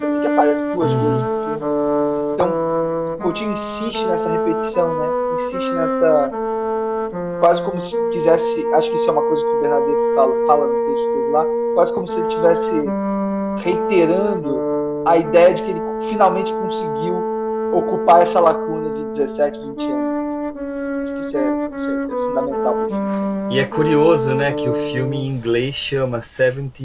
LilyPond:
\new Staff \with { instrumentName = "bassoon" } { \time 4/4 \tempo 4 = 76 d'4 a4 d4 e4 | gis4 a4 b4 c'4 | a4 f4 ais2~ | ais2.~ ais16 a8.~ |
a16 g4 a4 d4 a8.~ | a1~ | a4 d'4 cis'4 d'8 cis'8 | b8 a8 g4 a4 d4 | }